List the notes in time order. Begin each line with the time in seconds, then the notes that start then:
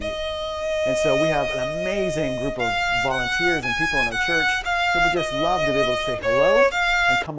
0.01 D#5
2.58 F5
3.10 F#5
3.62 G#5
4.11 F#5
4.64 F5
5.15 D#5
6.22 C#5
6.71 F5